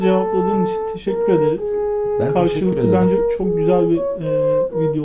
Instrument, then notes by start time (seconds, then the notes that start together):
horn
0.00 A4
1.06 A#4
1.57 G#4
2.64 A#4
3.40 G#4
3.94 C#5
4.22 C5
4.71 A#4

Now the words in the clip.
cevapladığın için teşekkür ederiz. Ben teşekkür Karşılıklı ederim. bence çok güzel bir eee, video